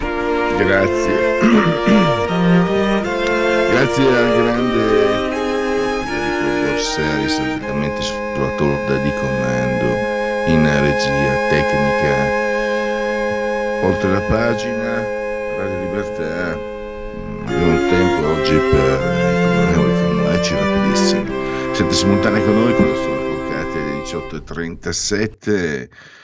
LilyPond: <<
  \new Staff \with { instrumentName = "violin" } { \time 4/4 \tempo 4 = 79 ais'4 c''4 d''4 dis''4 | f''4 d''4 dis''4 gis''4~ | gis''4 g''4 gis''2~ | gis''1~ |
gis''1~ | gis''2. f''4 | e''4 f''4 d''2 | c''1 | }
  \new Staff \with { instrumentName = "violin" } { \time 4/4 f'2 ais'2 | c''4 ais'8 gis'8 g'4 gis'4 | ais'2 c''2~ | c''1~ |
c''1~ | c''2. gis'8 ais'8 | c''2. b'4 | g'1 | }
  \new Staff \with { instrumentName = "viola" } { \time 4/4 d'4 f'2 g'4 | f'2 dis'2 | f'4 dis'2.~ | dis'1~ |
dis'1~ | dis'2. f'4 | g'4 a'2 g'8 f'8 | e'1 | }
  \new Staff \with { instrumentName = "cello" } { \time 4/4 ais4 a4 ais4 f8 g8 | a4 ais4 c'2 | d'4 dis'4 gis2~ | gis1~ |
gis1~ | gis2. cis'4 | c'4 f2 g4 | c1 | }
>>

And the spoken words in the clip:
Grazie. Grazie al grande dottor Federico Borsari, saldamente sulla tolda di comando, in regia tecnica. Oltre la pagina, Radio Libertà, mm, abbiamo tempo oggi per i convenevoli formulaici rapidissimi. Siete simultanei con noi quando sono scoccate le 18.37